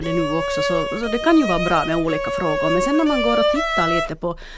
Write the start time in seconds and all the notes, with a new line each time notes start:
0.02 C#5
1.02 D#5
2.07 C#5
3.06 D5
3.55 E5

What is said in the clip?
det nu också. Så, så det kan ju vara bra med olika frågor. Men sen när man går och tittar lite på